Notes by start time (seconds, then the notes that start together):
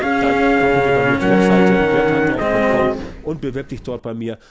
0.00 C#4 G#4 F5
0.60 C#3
1.20 F#3 A#4 F#5
1.79 D#3
2.37 G#3 C4 G#4 D#5
2.67 F#4